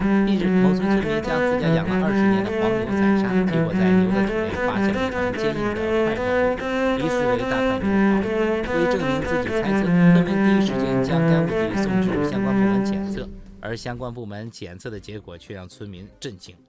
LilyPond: \new Staff \with { instrumentName = "cello" } { \time 4/4 \tempo 4 = 146 g4 fis4 g8 a8 b4 | e8 fis8 g4 a4 g4 | fis8 e8 fis4 g8 a8 b8 g8 | c'8 b8 a8 gis8 a4 b4 |
c'4 b4 c'4 g4 | a4 b4 c'8 b8 a8 g8 | f4 g4 c4 e4 | a8 g8 fis8 d8 g2 | }